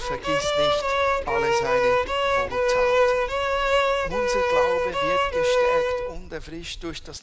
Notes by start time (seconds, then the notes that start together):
0.00 B4
0.23 C#5
0.42 D5
0.81 C#5
1.27 A#4
1.65 B4
2.06 C#5
2.50 B4
3.28 C#5
4.10 B4
4.92 C#5
5.31 B4